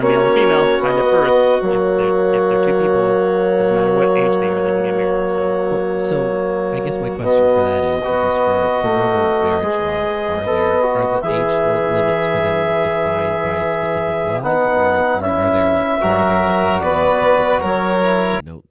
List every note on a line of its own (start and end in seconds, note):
0.00 0.79 A#3
0.00 1.00 C#4
0.00 8.02 F#4
0.00 0.82 C#5
0.79 1.59 B3
0.79 1.61 D#5
1.04 1.60 B3
1.60 7.20 F#3
1.60 7.20 A#3
1.60 7.21 C#5
7.20 8.00 B2
7.20 8.01 B3
7.20 11.21 D#5
8.02 8.82 B3
8.02 9.62 F#4
8.02 16.01 B4
8.82 9.61 A3
9.61 10.41 G#3
9.61 10.42 G#4
10.43 11.22 B3
10.43 10.82 A4
10.82 11.22 F#4
11.21 14.42 E3
11.21 14.42 G#4
11.21 14.41 E5
14.42 15.19 B3
14.42 15.22 D#4
14.42 15.20 F#5
15.19 15.99 C#4
15.19 16.01 E4
15.19 16.79 E5
16.01 16.81 F#3
16.01 18.01 F#4
16.01 16.81 A#4
16.79 17.61 B3
16.79 17.60 B4
16.79 17.59 D5
17.60 18.41 F#3
17.60 18.40 A#4
17.60 18.41 C#5
18.03 18.41 E4